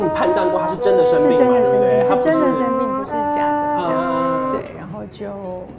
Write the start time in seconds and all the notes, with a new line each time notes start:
0.00 D#4
0.77 B3
2.30 C4
3.08 D4
3.84 C4